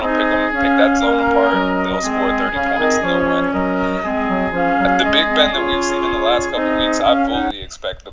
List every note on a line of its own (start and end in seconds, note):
0.00 0.50 C4
0.00 0.52 D#4
0.00 1.01 G#4
0.00 0.51 D#5
0.52 1.02 C#4
0.52 2.00 C#4
0.52 1.51 F5
1.01 1.52 A#3
1.01 2.01 A#4
1.51 2.02 F#3
1.51 2.51 D#5
2.00 2.51 G#3
2.00 2.50 C4
2.00 3.52 G#4
2.51 2.76 C#3
2.51 2.76 C#4
2.51 2.80 F5
2.77 3.02 D#3
2.77 3.01 C4
2.77 3.03 D#5
3.01 3.52 F3
3.01 4.01 C#4
3.01 3.52 C#5
3.52 4.03 F#3
3.52 4.03 A#4
3.52 4.52 D#5
4.03 4.28 G#3
4.03 4.52 C4
4.03 7.51 G#4
4.28 4.51 F#3
4.51 4.76 F3
4.51 5.26 C#4
4.51 5.03 F5
4.78 5.03 F#3
5.03 5.53 G#3
5.03 5.51 D#5
5.26 5.51 C4
5.51 6.54 C#3
5.51 6.53 F4
5.51 6.51 C#5
6.52 7.02 C4
6.52 7.03 D#4
6.52 7.02 D#5
7.02 7.51 C#4
7.02 7.28 C#4
7.02 7.28 F5
7.29 7.51 D#4
7.29 7.51 F#5